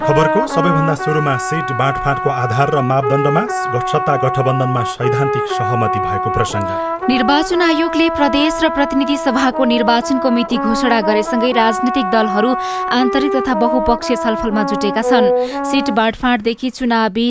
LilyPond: \new Staff \with { instrumentName = "trombone" } { \time 4/4 \tempo 4 = 120 dis'4 cis'4 fis'2~ | fis'2 gis'4 fis'4~ | fis'2 gis'4 fis'4~ | fis'4 e'4 fis'4 e'4~ |
e'2. dis'4 | e'4 cis'4 dis'8 e'8 fis'4~ | fis'2 g'4 dis'4 | e'4 cis'4 b4 cis'4 | }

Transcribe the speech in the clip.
खबरको सबैभन्दा सुरुमा सिट बाँडफाँडको आधार र मापदण्डमा सत्ता गठबन्धनमा सैद्धान्तिक सहमति भएको प्रसङ्ग। निर्वाचन आयोगले प्रदेश र प्रतिनिधि सभाको निर्वाचनको मिति घोषणा गरेसँगै राजनीतिक दलहरू आन्तरिक तथा बहुपक्षीय छलफलमा जुटेका छन्। सिट बाँडफाँडदेखि चुनावी